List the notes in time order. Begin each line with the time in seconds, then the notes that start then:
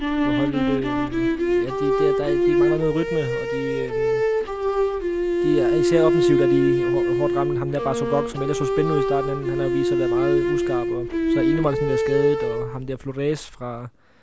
0.00 D4
0.52 C4
0.83 D4
1.11 E4
1.38 F4
1.68 G4
2.25 F4
2.79 A#4
3.89 A4
4.46 G4
5.00 F4
7.76 A#3
8.35 G4
9.42 F4
11.11 E4
11.67 A4